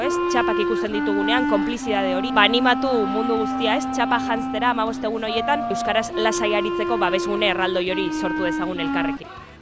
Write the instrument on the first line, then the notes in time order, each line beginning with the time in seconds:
clarinet
0.00 F4
0.89 D4
1.78 C4
5.24 A#3
6.10 F4
7.87 D#4
8.73 C#4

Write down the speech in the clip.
ez? Txapak ikusten ditugunean, konplizidade hori. Ba, animatu mundu guztia, ez? Txapa jantztera amabostegun hoietan, euskaraz lasai aritzeko babesgune erraldoi hori sortu dezagun elkarrekin.